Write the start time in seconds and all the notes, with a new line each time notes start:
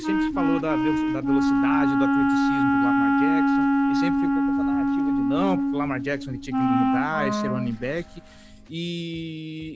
0.00 D#4
0.31 C#4
0.64 D#4
1.19 C#4
6.48 C4
7.07 G#3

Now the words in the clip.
sempre se falou da, da velocidade, do atleticismo do Lamar Jackson, e sempre ficou com essa narrativa de não, porque o Lamar Jackson ele tinha que mudar, esse running back, e